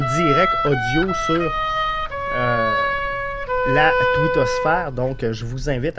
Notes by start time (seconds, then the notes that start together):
0.00 E5
0.70 F#5
1.07 E5
1.39 D#5
2.10 C#5
3.47 B4